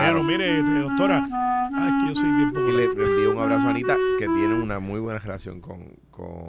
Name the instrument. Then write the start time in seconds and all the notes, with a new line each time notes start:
clarinet
0.00 E4
0.43 D4
0.84 C#4
1.28 B3
1.69 C#4
2.12 D4
2.52 F#4
2.95 G4
3.36 C#4
3.80 F#4
4.22 E4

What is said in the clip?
dijeron, mire, este, doctora, ah, es que yo soy bien Y popular. le, le envío un abrazo a Anita, que tiene una muy buena relación con, con,